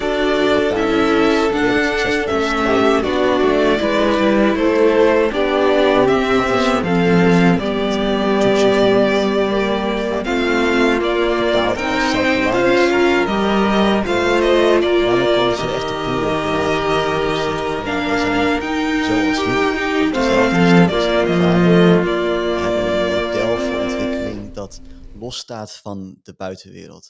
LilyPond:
<<
  \new Staff \with { instrumentName = "violin" } { \time 4/4 \tempo 4 = 79 d''4 e''4 fis''4 e''4 | d''2 c''4 d''4 | e''4 f''4 d''2~ | d''4. f''4 d''4 g''8~ |
g''8 f''4 dis''4 f''8 dis''8 d''8~ | d''8 dis''2. f''8~ | f''8 g''2 f''4 d''8 | dis''4 d''2. | }
  \new Staff \with { instrumentName = "violin" } { \time 4/4 a'2.~ a'8 g'8 | fis'4 b'4 a'4 g'4~ | g'4 a'4 g'2~ | g'4. f'2 ais'8 |
c''4 ais'4. c''4 ais'8~ | ais'1~ | ais'2 g'8 c''8 a'8 f'8~ | f'1 | }
  \new Staff \with { instrumentName = "viola" } { \time 4/4 fis'4 e'4 d'4 cis'4 | d'4 e'2 d'4 | c'8 b8 c'4 b2~ | b8 ais4 c'4 ais4 dis'8~ |
dis'8 f'4 g'4 f'4.~ | f'8 g'2. d'8~ | d'8 dis'4 g'8 dis'8 c'4 ais8~ | ais8 a8 ais2 c'4 | }
  \new Staff \with { instrumentName = "cello" } { \time 4/4 d'4 cis'4 d'4 a4 | b8 a8 gis8 g8 a4 b4 | c'4 f4 g2~ | g4. a4 ais4 c'8~ |
c'8 cis'4 g4 a4 ais8~ | ais8 dis2. ais8~ | ais8 dis'2 a8 f8 ais8 | f4 ais2. | }
>>